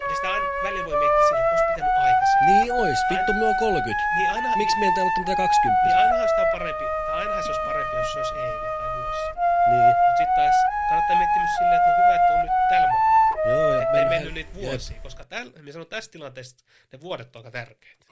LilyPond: \new Staff \with { instrumentName = "flute" } { \time 4/4 \tempo 4 = 135 cis''2 d''4 e''4 | fis''4 g''4 fis''2~ | fis''8. gis''4 a''2 gis''16~ | gis''8. fis''4 e''4 dis''4~ dis''16~ |
dis''1~ | dis''4 f''2 fis''4 | gis''2 f''2 | fis''4 a''4 dis''4 e''4 | }